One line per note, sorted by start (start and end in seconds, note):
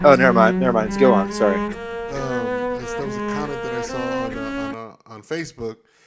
0.00 0.86 F#3
0.88 1.28 G3
1.28 1.71 G#3
1.72 2.15 A#3
2.17 2.81 B3
2.81 3.03 A#3
3.03 3.45 G#3
3.45 3.88 A#3
3.88 4.31 C4
4.33 4.74 C#4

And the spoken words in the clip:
Oh, never mind. Never mind. Go on. Sorry. um, that was a comment that I saw on uh, on uh, on Facebook